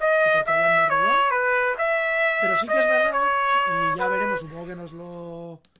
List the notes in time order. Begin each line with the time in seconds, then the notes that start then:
0.00 D#5
0.46 E5
0.89 C#5
1.31 B4
1.78 E5
2.67 D#5
3.12 C#5
3.99 B4